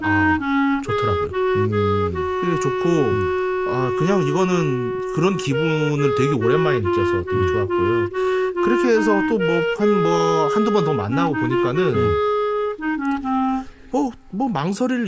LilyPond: \new Staff \with { instrumentName = "clarinet" } { \time 4/4 \tempo 4 = 141 dis'4 cis'4 gis'4 fis'4 | gis'4 fis'2.~ | fis'1~ | fis'4 ais'4 gis'4 fis'4 |
f'4 fis'4 f'4 fis'4 | f'4 dis'4 ais'4 gis'4~ | gis'2 cis'8 dis'8 f'8 fis'8 | gis'2 dis'8 cis'8 c'4 | }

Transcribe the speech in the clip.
아 좋더라고요. 음. 그게 좋고 아 그냥 이거는 그런 기분을 되게 오랜만에 느껴서 음. 되게 좋았고요. 그렇게 해서 또뭐한뭐 한두 번더 만나고 보니까는 네. 뭐뭐 망설일